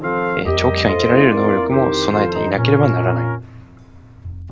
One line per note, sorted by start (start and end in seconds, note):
0.00 0.44 F3
0.00 0.43 C4
0.00 0.41 A4
0.00 0.45 F5
0.41 0.87 G3
0.41 0.87 G4
0.41 0.83 A#4
0.41 1.29 D#5
0.87 1.29 A3
0.87 1.70 F4
0.87 1.29 C5
1.29 1.71 A#3
1.29 2.12 A#4
1.29 1.71 D5
1.70 2.14 D#3
1.70 2.12 G4
1.70 2.57 C5
2.12 2.54 F3
2.12 2.33 F4
2.12 2.55 A4
2.33 2.54 D#4
2.54 3.39 A#2
2.54 3.41 C#4
2.54 3.42 F4
2.54 3.42 A#4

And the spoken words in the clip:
え、長期間生きられる能力も備えていなければならない。